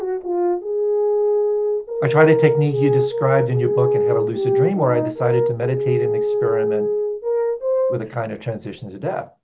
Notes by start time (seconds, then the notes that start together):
0.00 F#4
0.24 F4
0.61 G#4
1.87 A#4
2.69 G#4
3.10 A#4
3.49 G#4
4.33 G4
4.73 D#4
5.15 A#4
5.60 G#4
7.22 A#4
7.60 C5